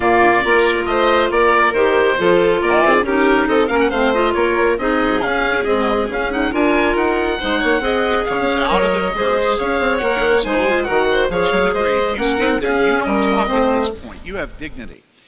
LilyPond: <<
  \new Staff \with { instrumentName = "oboe" } { \time 4/4 \tempo 4 = 138 d''2 dis''4 d''4 | c''2 d''4 ais'4 | dis''8 f''16 fis''16 f''8 dis''8 cis''4 dis''4 | f''4 dis''4 f''8 fis''8 gis''4 |
fis''2. f''4 | dis''2 f''4 fis''4 | gis''4 fis''4 f''4 dis''4 | fis''4 f''4 dis''2 | }
  \new Staff \with { instrumentName = "violin" } { \time 4/4 f'4 ais'4 c''4 ais'4~ | ais'4 a'4 ais'8 gis'8 g'4 | a'8 ais'8 c''4 ais'4 gis'4~ | gis'2. ais'4~ |
ais'4 c''8 cis''8 dis''4 cis''4~ | cis''4 c''4 cis''2 | c''4 ais'8 c''8 cis''4 c''4 | ais'4 gis'4 ais'4 c''4 | }
  \new Staff \with { instrumentName = "clarinet" } { \time 4/4 ais4 f'2. | g'4 f'2 dis'4~ | dis'8 cis'8 c'8 f'4. dis'4 | cis'4 gis4 cis'8 dis'8 f'4~ |
f'4 dis'4 gis'2 | ais'4 gis'2 ais'4 | dis'8 f'8 fis'4 gis'2 | cis'8 dis'8 cis'2 c'4 | }
  \new Staff \with { instrumentName = "bassoon" } { \time 4/4 ais,4 ais4 a4 ais4 | dis4 f4 ais8 c'8 cis'4 | c'8 ais8 a4 ais4 c'4 | cis'4 c'4 cis'4 d'4 |
dis'4 gis8 ais8 c'4 cis'4 | fis4 gis4 cis'8 c'8 ais4 | gis4 dis4 f8 fis8 gis4 | ais8 c'8 cis'4 g4 a4 | }
>>